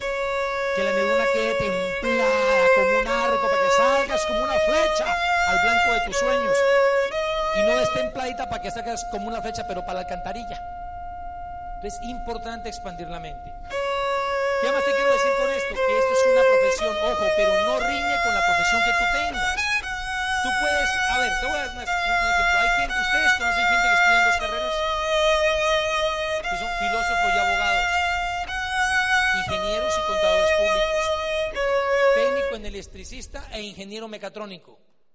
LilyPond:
\new Staff \with { instrumentName = "violin" } { \time 4/4 \tempo 4 = 59 cis''2 c''4 cis''4 | dis''4 f''4 cis''4 dis''4 | f''1~ | f''4. cis''2 c''8~ |
c''8 dis''4 f''4. fis''16 gis''16 fis''8~ | fis''4. f''4 fis''8 f''4 | dis''2 f''2 | fis''4 dis''2 cis''4 | }